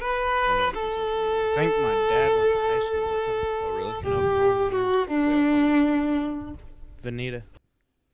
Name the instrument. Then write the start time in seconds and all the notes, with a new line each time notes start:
violin
0.00 B4
0.74 A4
4.02 G4
4.71 F#4
5.07 D4